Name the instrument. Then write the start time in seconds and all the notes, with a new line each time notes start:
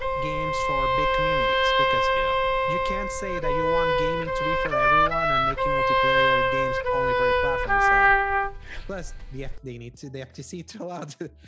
oboe
0.00 C5
3.42 B4
4.25 C5
4.70 D5
5.10 E5
5.56 C5
6.84 B4
7.67 G4